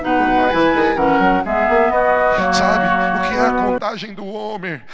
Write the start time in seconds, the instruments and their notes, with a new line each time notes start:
0.00 bassoon B2, clarinet D#4, oboe B4, flute F#5
0.50 bassoon E3, clarinet E4, flute G#5
0.74 bassoon D#3
0.95 bassoon E3, clarinet C#4, oboe A#4, flute F#5
1.18 bassoon F#3
1.44 bassoon G#3, clarinet B3, oboe G#4, flute E5
1.69 bassoon A#3
1.89 bassoon B3, oboe F#4, flute D#5
2.37 bassoon F#3, clarinet A#3, flute C#5
3.30 bassoon B2, clarinet B3, flute B4